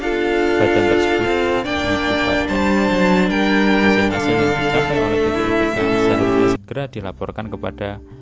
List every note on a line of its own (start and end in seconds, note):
0.00 1.23 D4
0.00 1.63 F4
0.00 1.64 A4
0.00 1.65 F5
1.24 1.65 C4
1.63 2.47 A#3
1.63 5.74 D4
1.63 2.46 D5
1.63 2.47 G5
2.48 2.89 G3
2.48 3.29 C5
2.48 3.30 A5
2.90 3.29 F#3
3.29 4.12 G3
3.29 4.09 A#4
3.29 4.10 G5
4.09 4.93 D3
4.09 5.33 A4
4.09 4.92 F5
4.93 5.73 A3
4.93 6.56 E5
5.34 5.75 E4
5.73 6.55 A2
5.73 6.56 C#4
5.73 6.17 A4
6.18 6.56 G4